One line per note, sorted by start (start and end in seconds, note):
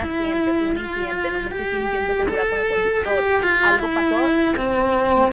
0.01 0.76 E4
0.76 1.51 F4
1.51 2.26 G4
2.28 3.04 A4
3.04 3.42 G4
3.42 3.79 F4
3.79 4.55 E4
4.56 5.32 C4